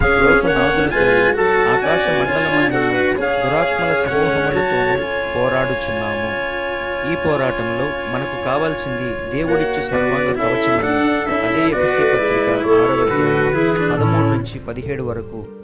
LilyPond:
<<
  \new Staff \with { instrumentName = "trumpet" } { \time 4/4 \tempo 4 = 133 f''4 fis''4 gis''4 a''4 | gis''2 fis''4 f''4~ | f''4 fis''4 a''4 gis''4~ | gis''1~ |
gis''1~ | gis''4 fis''4 d''4 e''4 | fis''4 e''4 d''2 | cis''4 b'2 a'4 | }
  \new Staff \with { instrumentName = "clarinet" } { \time 4/4 gis'4 cis''4 b'4 a'4 | d''4 cis''4 a'8 b'8 cis''4~ | cis''1~ | cis''1~ |
cis''1~ | cis''2 b'4 a'4~ | a'2 b'2 | a'2 gis'4 e'4 | }
  \new Staff \with { instrumentName = "cello" } { \time 4/4 cis'2 f'4 fis'4~ | fis'4 f'4 fis'4 gis'4~ | gis'4 cis'4 fis'4 f'4~ | f'1~ |
f'1~ | f'4 fis'2 e'4 | d'4 e'4 fis'4 e'4~ | e'4 fis'4 e'8 d'8 cis'4 | }
  \new Staff \with { instrumentName = "tuba" } { \time 4/4 cis'8 c'8 ais4 gis4 fis4 | cis'8 b8 cis'8 d'4. cis'4~ | cis'4 a8 gis8 fis4 cis'4~ | cis'1~ |
cis'1~ | cis'4 ais4 b4 cis'4 | d'4 cis'4 b8 a8 gis4 | a4 d4 e4 a,4 | }
>>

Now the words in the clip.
లోకనాథులతోనూ ఆకాశ మండలమందున్న దురాత్మల సమూహములతోనూ పోరాడుచున్నాము. ఈ పోరాటంలో మనకు కావాల్సింది దేవుడిచ్చు సర్వాంగ కవచమని అదే ఎఫ్ఎసి పత్రిక ఆరవ అధ్యాయము పదమూడు నుంచి పదిహేడు వరకు